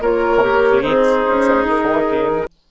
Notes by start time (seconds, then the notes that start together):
0.00 A#3 F4 A#4 C#5
0.41 G4
0.82 C4 D#4 G#4 C5
1.27 C#4
1.64 D#4 A#4